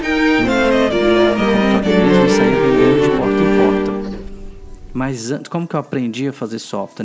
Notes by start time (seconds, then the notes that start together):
0.00 D#4 A#4 G5
0.43 A3 C4 C5 F5
0.70 D#5
0.90 A#3 F4 A#4 D5
1.35 G3 A#3 D#5
1.59 C4
1.82 F#3 D4 A4 D5
2.08 C5
2.28 G3 A#4
2.51 D#3 D#4 G4
2.73 C3 A4
2.97 D3 D4 F#4
3.09 C4
3.20 G3 A#3 D4 G4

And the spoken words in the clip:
no, na, no computador mesmo e saía vendendo de porta em porta. Mas como que eu aprendi a fazer software?